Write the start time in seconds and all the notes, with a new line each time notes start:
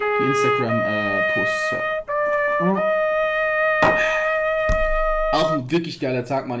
0.00 G#4
0.68 D#5
2.08 D5
2.74 D#5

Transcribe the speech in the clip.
die Instagram-Posts. Äh, ja. Auch ein wirklich geiler Tag, Mann.